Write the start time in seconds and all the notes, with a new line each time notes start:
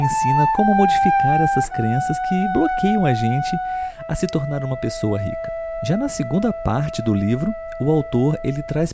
0.00 A5
0.56 G5
1.69 F#5
3.89 E5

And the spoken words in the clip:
ensina como modificar essas crenças que bloqueiam a gente a se tornar uma pessoa rica. Já na segunda parte do livro, o autor ele traz